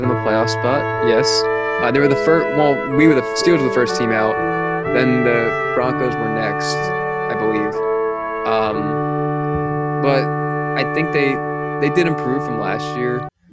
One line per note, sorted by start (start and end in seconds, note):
0.01 0.96 A2
0.01 3.86 E4
0.01 1.94 A4
0.01 1.43 C#5
0.96 1.93 A3
1.43 1.91 D5
1.94 2.88 G#3
1.94 2.90 B4
1.94 2.91 E5
2.88 3.36 A3
2.88 13.29 A4
2.88 3.87 C#5
3.40 3.86 G3
3.86 4.34 F#3
3.86 4.83 F#4
3.86 4.83 D5
4.36 4.84 E3
4.83 5.29 D3
4.83 5.81 G4
4.83 5.79 E5
5.29 5.77 C#3
5.79 6.79 D3
5.79 7.74 F#4
5.79 7.72 D5
6.81 7.70 F#3
7.70 8.67 A3
7.70 8.70 E4
7.70 8.70 C#5
8.71 13.29 D3
8.71 13.29 F#4
8.71 13.29 D5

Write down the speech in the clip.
them a playoff spot. Yes, uh, they were the first. Well, we were the Steelers were the first team out. Then the Broncos were next, I believe. Um, but I think they they did improve from last year.